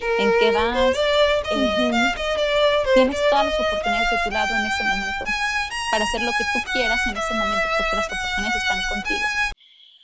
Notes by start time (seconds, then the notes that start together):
0.00 A#4
0.73 C5
0.94 D5
1.44 D#5
1.92 F5
2.16 D#5
2.37 D5
2.84 C5
3.11 D5
3.35 D#5
3.83 F5
4.30 G5
5.25 G#5
5.70 A#5
6.17 G#5
6.66 F#5
7.15 E5
8.08 F#5
9.04 G#5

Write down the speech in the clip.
en qué vas. Eh, tienes todas las oportunidades de tu lado en ese momento para hacer lo que tú quieras en ese momento, porque las oportunidades están contigo.